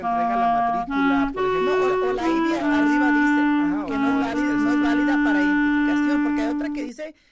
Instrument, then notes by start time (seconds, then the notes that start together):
clarinet
0.02 A#3
0.87 C#4
1.34 F#4
2.18 E4
2.59 D4
3.86 C#4
4.30 D4